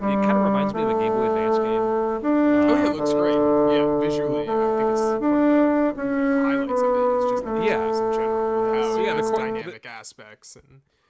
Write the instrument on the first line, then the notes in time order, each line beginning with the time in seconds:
bassoon
0.00 G3
0.72 A3
2.21 D4
2.97 D3
4.45 A3
5.20 D4
5.96 C#4
6.66 B3
7.44 A3